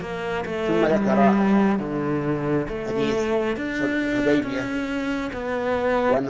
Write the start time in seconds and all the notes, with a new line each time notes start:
0.00 A#3
0.45 A3
0.90 G3
1.78 D3
2.68 A3
3.56 D4
4.42 C#4
5.33 B3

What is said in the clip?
ثم ذكر حديث صلح الحديبية وأن